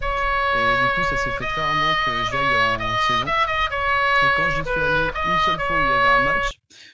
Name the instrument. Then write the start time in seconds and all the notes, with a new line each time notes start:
oboe
0.01 C#5
1.40 D#5
2.31 C#5
2.79 D#5
3.26 E5
3.47 D#5
3.70 C#5
4.65 B4
5.14 D#5
5.58 C#5